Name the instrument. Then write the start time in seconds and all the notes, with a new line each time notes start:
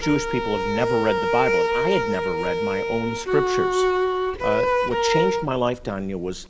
violin
0.00 A#4
3.25 F#4
4.39 B4
4.90 A#4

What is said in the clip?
Jewish people have never read the Bible, and I had never read my own scriptures. Uh, what changed my life, Danya, was